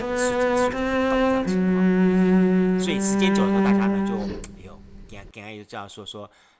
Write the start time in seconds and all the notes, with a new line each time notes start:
0.00 B3
0.72 C4
1.45 F#3
2.85 G3